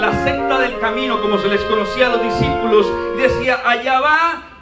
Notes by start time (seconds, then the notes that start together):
0.00 C#4 F4 G#4 F5
0.35 G4 A#4
0.69 G#3 G#4 C5 D#5
2.05 A3 F4 F5
2.77 A#3 A#4 C#5